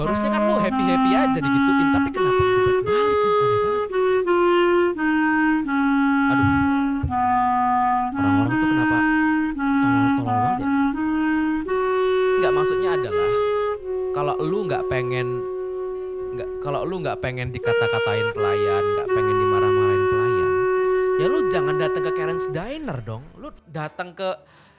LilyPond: \new Staff \with { instrumentName = "clarinet" } { \time 4/4 \tempo 4 = 85 gis4 c'4 cis'4 fis'4 | gis'4. fis'8 f'4 dis'4 | cis'2 b4. cis'8 | dis'4. cis'4 b8 cis'8 dis'8~ |
dis'8 fis'2 gis'4 fis'8~ | fis'1~ | fis'4 ais'4 gis'4 fis'4~ | fis'1 | }